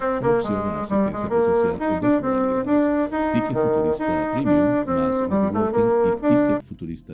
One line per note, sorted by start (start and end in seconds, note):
0.00 0.21 C4
0.22 0.43 A#3
0.43 0.87 G#3
0.89 1.11 G3
1.12 1.29 G#3
1.29 1.73 A#3
1.79 2.01 D#4
2.01 2.21 D4
2.21 2.65 C4
2.65 3.09 D4
3.11 3.52 D#4
3.52 3.96 D#3
3.98 4.43 D#4
4.43 4.86 D4
4.86 5.29 C4
5.29 5.51 G3
5.53 5.72 A3
5.72 6.16 A#3
6.21 6.60 D4